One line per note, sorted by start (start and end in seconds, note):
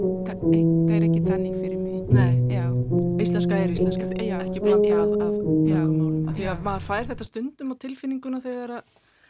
0.00 0.42 F#3
0.42 1.23 E3
1.23 2.06 F#3
2.10 2.90 B2
2.90 3.73 F3
3.78 4.61 F#3
4.61 5.43 G#3
5.43 6.27 D#3